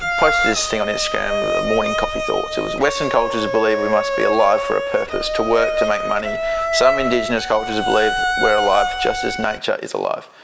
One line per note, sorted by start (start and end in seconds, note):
0.00 0.54 F5
0.54 2.80 D#5
2.81 5.08 C#5
5.09 6.22 D#5
6.23 7.36 E5
7.36 9.59 F#5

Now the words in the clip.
posted this thing on Instagram, uh, morning coffee thoughts. It was Western cultures believe we must be alive for a purpose, to work, to make money. Some indigenous cultures believe we're alive just as nature is alive.